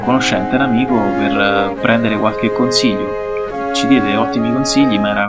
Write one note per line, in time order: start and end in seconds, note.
0.00 0.88 C4
0.00 0.88 D#4
0.00 1.30 G#4
0.00 0.87 F#5
0.87 1.75 C#4
0.87 1.33 F4
0.87 1.74 F5
1.32 1.76 G4
1.32 1.75 A#4
1.75 3.49 G#3
1.75 5.22 G#4
1.75 3.49 C5
1.75 3.51 D#5
3.49 4.80 C#4
3.49 4.36 C#5
3.49 3.90 F5
3.90 4.33 F#5
4.36 5.22 D#5
4.36 5.22 G#5
4.82 5.22 C4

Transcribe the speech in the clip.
conoscente, un amico, per eh, prendere qualche consiglio ci diede ottimi consigli, ma era